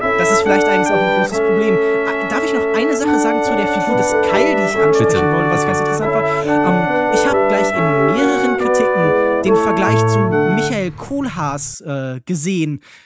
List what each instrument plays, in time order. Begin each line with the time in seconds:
0.00 tuba C#4, trombone E4, horn A4, trumpet E5
0.44 trombone D4, tuba D4, trumpet F#5
0.85 tuba G3, horn B4, trumpet G5
1.30 tuba A3, trombone C#4, horn A4, trumpet E5
3.01 tuba D4, trombone D4, trumpet F#5
3.45 tuba C#4
3.87 tuba B3, horn B4
4.10 tuba A3
4.28 tuba G3, trumpet E5
4.72 tuba A3, trombone C#4, horn A4
4.93 trumpet D5
5.15 tuba D3, trombone F#4
6.01 tuba C#4, trombone E4, trumpet E5
6.42 tuba D4, trombone D4, trumpet F#5
6.66 tuba C#4
6.87 tuba B3, horn B4
7.08 tuba A3
7.30 tuba G3, trumpet E5
7.73 tuba A3, trombone C#4, horn A4
7.95 horn G4
8.13 tuba A#3, horn F#4, trumpet F#5
8.58 tuba B3, trombone B3, trumpet D5
9.01 tuba G#3, horn E4
9.44 tuba A3, trombone A3, trumpet C#5
9.86 tuba A2
10.28 tuba D3, horn A4, trumpet F#5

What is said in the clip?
das ist vielleicht eigentlich auch ein großes Problem. Ah, darf ich noch eine Sache sagen zu der Figur des Kyle, die ich ansprechen bitte, wollte, was bitte. ganz interessant war? Ähm, ich habe gleich in mehreren Kritiken den Vergleich zu Michael Kohlhaas äh, gesehen,